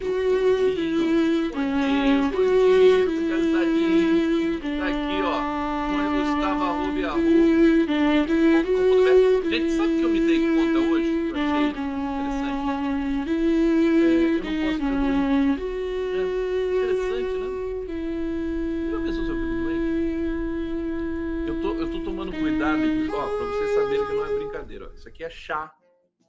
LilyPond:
\new Staff \with { instrumentName = "viola" } { \time 4/4 \tempo 4 = 78 fis'4 e'4 cis'4 fis'4 | e'2 d'2~ | d'4~ d'16 e'4 d'8 e'8 fis'8.~ | fis'16 e'2~ e'8 d'8 cis'8.~ |
cis'4~ cis'16 e'4. dis'8 cis'8.~ | cis'16 fis'2. e'8.~ | e'1~ | e'4 dis'4 gis'2 | }